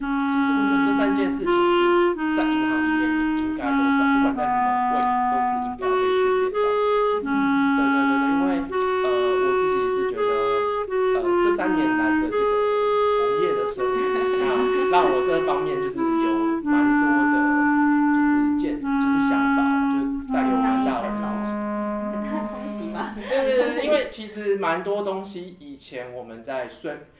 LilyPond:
\new Staff \with { instrumentName = "clarinet" } { \time 4/4 \tempo 4 = 83 cis'2 f'4 dis'4~ | dis'4 cis'4 b2 | fis'4 gis'4 cis'2 | fis'2 gis'4 fis'8 f'8 |
dis'4 gis'2 fis'4~ | fis'2 e'4 d'4~ | d'2 cis'2 | c'4 gis2. | }